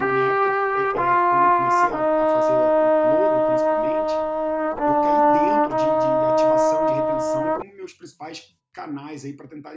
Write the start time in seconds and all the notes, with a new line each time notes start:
0.00 G4
0.97 F4
1.91 D#4
4.77 D4
5.69 D#4